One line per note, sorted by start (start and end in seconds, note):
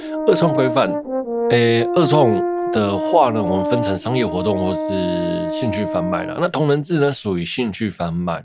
0.00 0.80 D#4
0.83 1.03 D4
1.05 1.23 C4
1.23 1.63 A#3
1.63 2.83 F4
2.83 3.23 D#4
3.23 4.01 D4
4.01 6.41 D#4